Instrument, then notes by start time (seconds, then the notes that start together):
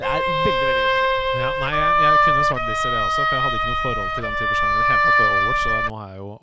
oboe
0.01 C5
1.71 D5
2.55 D#5
4.22 D5